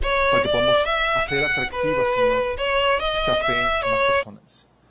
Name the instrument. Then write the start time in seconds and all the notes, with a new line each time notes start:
violin
0.02 C#5
0.44 D5
0.85 E5
1.27 F#5
1.71 B4
2.57 C#5
2.99 D#5
3.41 E5
3.82 C#5